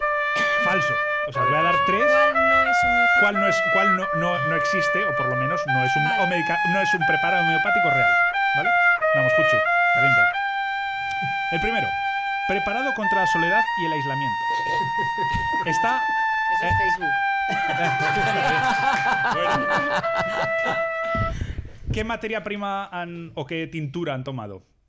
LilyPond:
\new Staff \with { instrumentName = "trumpet" } { \time 4/4 \tempo 4 = 90 d''2 cis''4 d''8 e''8 | f''4 e''4 d''2~ | d''8 g''4 gis''4 g''4 f''8~ | f''8 g''8 f''8 dis''4 f''4 g''8~ |
g''2.~ g''8 a''8~ | a''8 ais''2. a''8~ | a''4. g''2~ g''8~ | g''4 d''4 e''2 | }